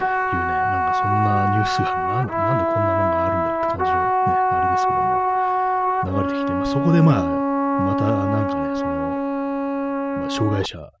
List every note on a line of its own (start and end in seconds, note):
0.00 2.27 F#4
2.28 3.78 E4
3.78 6.06 F#4
6.07 10.63 C#4